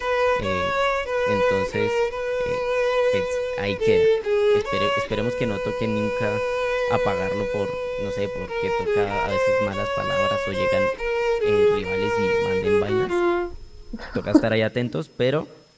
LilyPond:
\new Staff \with { instrumentName = "violin" } { \time 4/4 \tempo 4 = 142 b'4 cis''4. b'4. | ais'4 b'2.~ | b'4 a'4 gis'4 cis''4 | b'1~ |
b'1 | ais'4 gis'8 ais'8 c''4 cis''4~ | cis''4 c''4 ais'4 gis'4 | ais'2 gis'8 fis'8 f'4 | }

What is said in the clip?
Eh, entonces, eh, pues ahí queda. esperemos que no toquen nunca apagarlo por, no sé, porque toca a veces malas palabras o llegan eh, rivales y manden vainas. Toca estar ahí atentos, pero